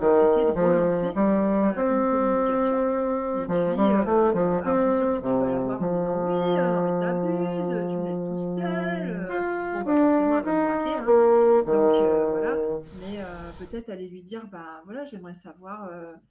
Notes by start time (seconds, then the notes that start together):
0.00 D#3
0.54 F3
1.15 G3
1.75 C4
3.47 F3
3.76 G3
4.05 A3
4.33 F3
4.63 C4
5.21 C3
5.78 F3
9.28 F4
9.85 D4
10.44 D#4
11.05 A#3
11.65 D#3